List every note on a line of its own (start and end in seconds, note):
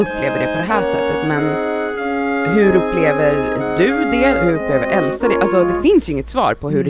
0.00 0.67 D#4
0.00 0.67 C5
0.00 0.65 G#5
0.07 0.70 G#3
0.67 1.28 A#3
0.67 1.28 C#4
0.67 1.33 C#5
0.67 1.96 F#5
1.28 1.92 C4
1.28 1.93 D#4
1.28 4.85 G#4
1.94 2.59 C#4
1.94 2.63 C#4
1.94 2.60 F5
2.59 3.90 C4
2.59 2.90 D#4
2.59 3.57 G#5
2.90 3.23 C#4
3.26 3.90 D#4
3.59 3.89 F#5
3.89 4.53 C#4
3.89 4.55 C#4
3.89 4.53 F5
4.53 5.18 G#3
4.53 5.18 C4
4.53 5.18 D#5
4.85 5.17 F#4
5.18 5.51 A#3
5.18 5.50 C#4
5.18 5.86 F4
5.18 5.85 C#5
5.51 5.85 G#3
5.51 5.83 F4